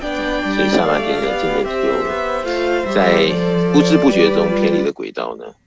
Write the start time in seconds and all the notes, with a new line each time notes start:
0.00 B3 D4 D5 G5
0.44 G3
0.82 A3 G4 F5
1.25 B3
1.64 C4 C5 E5
2.07 B3
2.43 A3 F4 F5
2.85 G3 G4 E5
3.27 F3 A4 D5
4.05 G3 G4 B4
4.46 F4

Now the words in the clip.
对，所以刹那间呢，渐渐就在不知不觉中偏离了轨道呢。